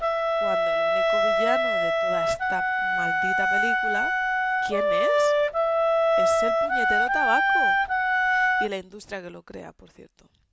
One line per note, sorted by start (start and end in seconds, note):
0.00 2.37 E5
2.39 4.70 F#5
4.70 5.49 D5
5.53 6.69 E5
6.69 7.07 F#5
7.07 7.86 G5
7.87 8.66 F#5